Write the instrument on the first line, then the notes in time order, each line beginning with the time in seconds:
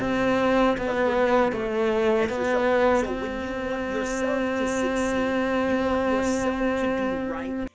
cello
0.00 C4
0.77 B3
1.52 A3
2.29 B3
3.04 C4